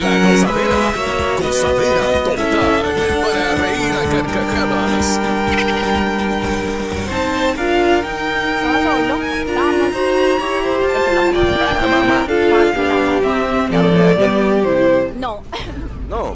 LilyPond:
<<
  \new Staff \with { instrumentName = "violin" } { \time 4/4 \tempo 4 = 127 fis''4 e''2 dis''4~ | dis''4 e''4 fis''2~ | fis''4 g''2.~ | g''2. a''4 |
f''4 g''2~ g''8 gis''8 | ais''2. a''4 | g''2 f''2 | e''4 d''2 c''4 | }
  \new Staff \with { instrumentName = "violin" } { \time 4/4 ais'4 b'4 cis''4 b'4~ | b'4 a'2.~ | a'4 ais'2.~ | ais'2. c''4 |
ais'1~ | ais'4 c''4 cis''8 c''4. | d''4 c''8 ais'8 a'4 g'4~ | g'4 a'4 g'2 | }
  \new Staff \with { instrumentName = "viola" } { \time 4/4 cis'4 gis'4 fis'2~ | fis'4 e'4 d'2~ | d'1~ | d'2. dis'4 |
f'4 dis'2. | f'4 fis'4 g'4. f'8~ | f'8 e'16 d'16 e'4 f'4 d'4 | c'4. b16 a16 b4 e'4 | }
  \new Staff \with { instrumentName = "cello" } { \time 4/4 fis4 gis4 ais4 b4~ | b4 cis'4 d'2 | d4 g2.~ | g2. c'4 |
d'4 dis'2. | d'4 dis'4 e'4 f'4 | ais4 c'4 d'4 b4 | c'4 f4 g4 c4 | }
>>